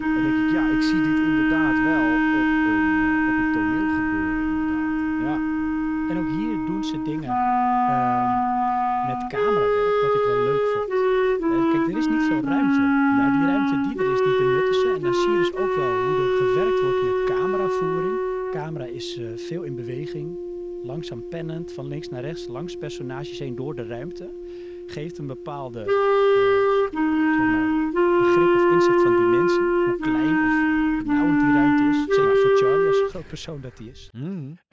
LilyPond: \new Staff \with { instrumentName = "clarinet" } { \time 4/4 \tempo 4 = 58 dis'1~ | dis'2. b4~ | b4 gis'4. fis'8 e'8 dis'8 | cis'4. fis'4 f'8 fis'4~ |
fis'2 f'2~ | f'1~ | f'4 g'4 dis'4 f'4~ | f'4 dis'4 d'4 g'4 | }